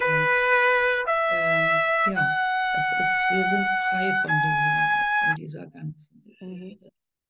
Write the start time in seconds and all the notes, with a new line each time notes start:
0.00 B4
1.06 E5
2.14 F#5
4.27 G#5